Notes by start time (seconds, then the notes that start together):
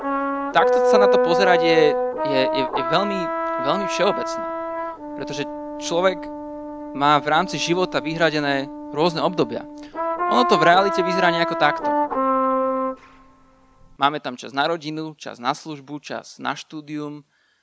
0.00 C#4
0.58 B3
2.16 D#4
2.76 E4
4.96 D4
9.94 E4
10.18 F4
10.74 E4
11.81 D4
12.13 C4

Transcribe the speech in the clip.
takto sa na to pozerať je, je, je, je veľmi veľmi všeobecné. Pretože človek má v rámci života vyhradené rôzne obdobia. Ono to v realite vyzerá nejako takto. Máme tam čas na rodinu, čas na službu, čas na štúdium,